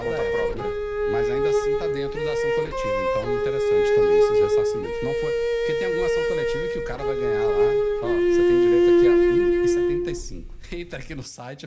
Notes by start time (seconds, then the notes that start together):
0.00 A#4
0.57 G#4
2.15 A#4
2.71 C5
3.23 G#4
4.83 A#4
6.98 G#4
8.04 F4